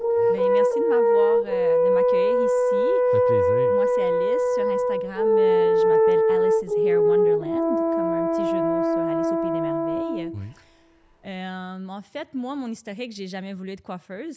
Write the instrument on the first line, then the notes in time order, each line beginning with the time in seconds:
horn
0.00 A#4
0.37 B4
0.71 A#4
1.47 B4
5.15 A4
6.67 G#4
7.40 E4